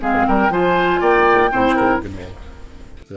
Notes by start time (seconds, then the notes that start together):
0.00 G#3 C4 G#4 F5
0.27 G3 A#4 G5
0.49 F3 F4 C5 G#5
1.00 A#3 D5 G5
1.51 C4 E4 C5
1.75 A#4